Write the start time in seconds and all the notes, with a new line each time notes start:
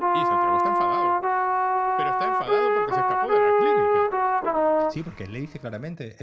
0.00 F4
1.22 F#4
2.47 G#4
2.90 F#4
3.28 G#4
4.11 F#4
4.44 E4
4.53 D#4